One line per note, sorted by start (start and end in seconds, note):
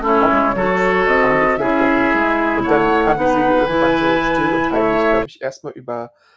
0.00 0.26 A3
0.00 0.54 C#4
0.00 0.55 E4
0.06 1.07 C#5
0.31 0.54 G#3
0.54 1.06 F#3
0.54 1.59 F#4
0.54 1.59 A4
1.06 1.58 C4
1.06 1.56 D#5
1.56 3.14 E4
1.56 2.62 G#4
1.56 2.60 E5
1.62 2.13 C#4
2.13 2.65 G#3
2.62 3.16 A3
2.62 3.15 C#5
2.62 3.66 F#5
3.14 3.66 B3
3.14 3.66 D#4
3.14 4.74 B4
3.66 4.70 E3
3.66 5.25 E4
3.66 4.70 G#5
4.71 5.23 A3
4.71 5.25 C#5
4.71 5.23 E5